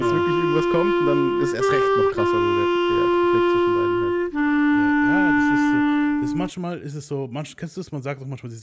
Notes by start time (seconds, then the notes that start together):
0.00 F4
1.58 G4
2.14 F4
4.31 D4